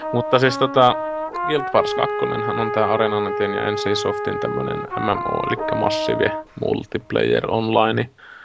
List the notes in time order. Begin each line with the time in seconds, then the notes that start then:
0.00 D#4
0.43 C#4
0.89 D#4
1.32 F4
1.55 F#4
1.74 G#4
4.90 F#4
5.13 F4
5.58 D#4